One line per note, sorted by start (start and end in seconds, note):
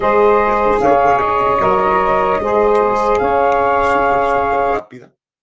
0.00 0.79 G#3
0.00 1.58 G#4
0.00 0.81 C5
0.00 0.77 D#5
0.79 1.59 C#4
0.79 2.42 C#5
0.79 1.19 F5
1.19 3.18 D#5
1.60 2.38 F#3
1.60 2.40 A#4
2.38 3.18 G#3
2.38 4.79 G#4
2.38 3.20 C5
3.18 4.79 C#4
3.18 4.79 C#5
3.18 4.78 F5